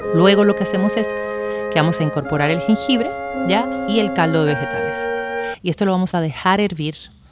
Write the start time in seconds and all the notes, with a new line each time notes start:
0.00 G#3 G#4 C5 D#5
2.21 C#4 C#5 F5
3.33 C4
4.44 A#3 A#4 G5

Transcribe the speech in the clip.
Luego lo que hacemos es que vamos a incorporar el jengibre ya y el caldo de vegetales. Y esto lo vamos a dejar hervir